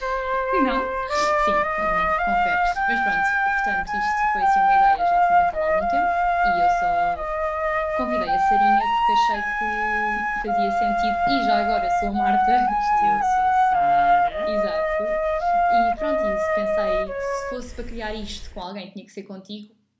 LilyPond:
\new Staff \with { instrumentName = "flute" } { \time 4/4 \tempo 4 = 109 c''2 d''4 dis''4 | f''4 g''2 gis''4 | g''4 f''4 dis''8 f''4.~ | f''4 dis''2 g''4 |
ais''4 gis''2 f''4~ | f''2 fis''4 gis''4 | fis''4 f''4 dis''2 | f''4 dis''2 cis''4 | }